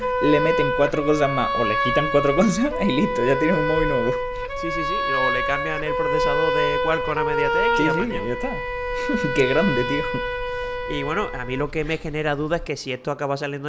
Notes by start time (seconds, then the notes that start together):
0.00 B4
0.92 C#5
2.71 B4
4.48 C#5
5.85 B4
7.15 A#4
8.09 B4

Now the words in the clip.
le meten cuatro cosas más, o le quitan cuatro cosas y listo, ya tienes un móvil nuevo. Sí, sí, sí. O le cambian el procesador de Qualcomm a MediaTek y Sí, sí, ya está. Qué grande, tío. Y bueno, a mí lo que me genera duda es que si esto acaba saliendo